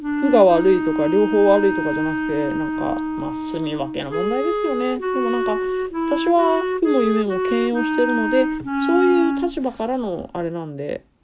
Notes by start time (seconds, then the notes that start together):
0.00 D4
0.45 D#4
4.08 G#4
4.98 F#4
5.90 E4
6.35 F#4
6.81 G#4
7.26 F#4
7.71 D#4
8.62 C#4